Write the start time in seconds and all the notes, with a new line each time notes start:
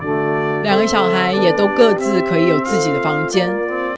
0.00 D3 A3 F#4 D5
0.67 A3 C4 A4 E5
1.32 B3 D4 D5
1.65 G4
1.98 C4 E5
2.64 A3 F4 F5
3.32 A#3 D5
3.67 C4